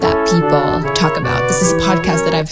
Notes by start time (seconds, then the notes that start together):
0.00 A3 C#4 E4 A4
0.40 D3 D4 F#4
0.81 C#3 E4 G#4 C#5
1.00 A#4
1.22 B2 F#4 B4 D5
1.60 E3 G4 C#5
1.82 E4
2.02 F#3 C#4 A#4